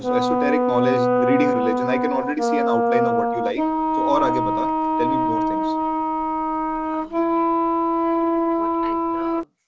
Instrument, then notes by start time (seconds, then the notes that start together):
saxophone
0.00 B3
2.34 A#3
3.52 D#4
7.07 E4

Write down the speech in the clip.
So esoteric knowledge, reading religion. I can already see an outline of what you like. So और आगे बता. Tell me more things. Uh, what I love.